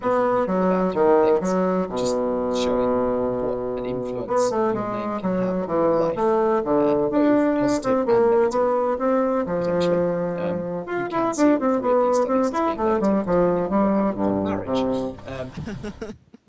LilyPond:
\new Staff \with { instrumentName = "bassoon" } { \time 4/4 \tempo 4 = 127 b4 fis4 dis4 fis4 | b,1~ | b,4 b8 a8 gis4 fis4 | e4 a4 d4 d'4~ |
d'8 c'8 ais4 b4 c'4 | f2. f'8 e'8 | d'8 c'8 b4 c'8 e'8 a8 g8 | f4 g4 g,4 c4 | }